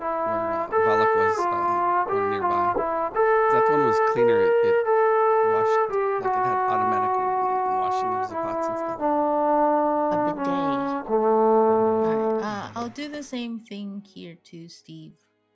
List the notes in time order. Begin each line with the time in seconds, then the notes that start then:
0.00 E4
0.71 A4
1.37 F4
2.08 G4
2.41 F4
2.77 E4
3.14 A4
4.16 A#4
4.85 A4
5.89 G4
6.23 F#4
8.30 E4
8.98 D4
10.35 C#4
11.08 A3